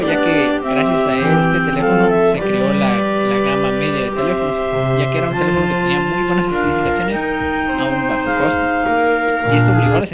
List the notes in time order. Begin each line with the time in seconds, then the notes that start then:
0.00 D4 G4 D5
0.06 B3
0.60 C4 E5
1.18 E3 G5
1.78 F3 A4 F5
2.09 E5
2.36 G3 G4 B4 D5
4.13 C4 C5 E5
4.72 C3
5.31 F3 F4 A5
6.50 D4 A#4 F5
7.09 D#4 G5
7.66 C4 C5
8.25 G#3 F5
8.85 A#3 A#4
9.45 A#2 D4
9.73 G#4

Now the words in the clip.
ya que gracias a este teléfono se creó la, la gama media de teléfonos, ya que era un teléfono que tenía muy buenas especificaciones a un bajo costo. Y esto obligó a las